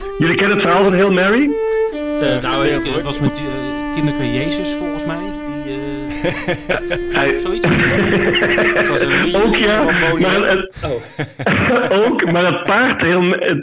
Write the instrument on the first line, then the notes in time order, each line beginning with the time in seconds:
viola
0.00 G4
1.47 A4
1.92 D4
2.43 E4
2.90 D4
6.78 F4